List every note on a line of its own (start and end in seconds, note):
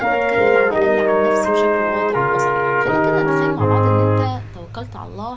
0.00 0.36 A#3
0.00 0.70 A#4
0.00 0.37 C#5
0.00 0.71 F5
0.36 0.72 G#3
0.36 0.72 C5
0.70 1.45 G3
0.70 2.13 D#4
0.70 1.44 A#4
0.70 1.07 D#5
1.07 1.43 C#5
1.44 2.15 G#3
1.44 2.86 G#4
1.44 2.13 C5
2.13 2.86 C#3
2.13 2.86 F4
2.13 3.56 A#4
2.87 3.58 D#3
2.87 3.23 D#4
2.87 3.57 G4
3.25 3.58 C#4
3.57 4.29 G#2
3.57 4.30 C4
3.57 4.28 D#4
3.57 4.30 G#4